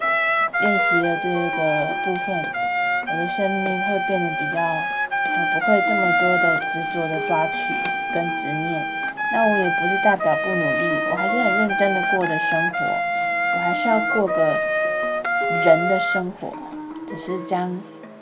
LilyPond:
\new Staff \with { instrumentName = "trumpet" } { \time 4/4 \tempo 4 = 118 e''4 f''4 g''2~ | g''4 f''4 g''2~ | g''4 gis''4 g''4 f''4~ | f''4 g''2.~ |
g''2 gis''4 g''4 | dis''2 f''4 g''4 | gis''4 f''2. | dis''2 f''2 | }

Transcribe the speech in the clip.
练习了这个部分，我的生命会变得比较，呃，不会这么多的执着的抓取跟执念。那我也不是代表不努力，我还是很认真的过的生活，我还是要过个人的生活，只是将